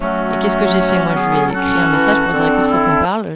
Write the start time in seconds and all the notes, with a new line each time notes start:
0.00 F#3 A3 C#4 F#4
1.13 B3 G#4
1.49 C#4 F#4 A4
1.90 E3
2.30 D3 C4
2.69 E4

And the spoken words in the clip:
Et qu'est-ce que j'ai fait? Moi, je lui ai écrit un message pour dire écoute, faut qu'on parle.